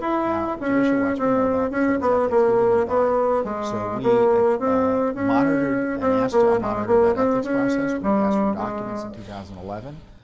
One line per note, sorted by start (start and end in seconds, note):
0.00 0.57 E4
0.60 1.17 C#4
1.18 1.70 C4
1.70 1.99 C#4
2.00 2.29 B3
2.30 2.87 A#3
2.87 3.44 B3
3.44 4.01 G#3
4.02 4.59 A#3
4.59 5.14 C4
5.14 5.99 C#4
6.00 6.29 C4
6.31 6.60 A#3
6.61 6.86 G#3
6.86 7.15 A#3
7.15 7.43 C4
7.43 8.00 C#4
8.02 8.56 G3
8.56 9.13 G#3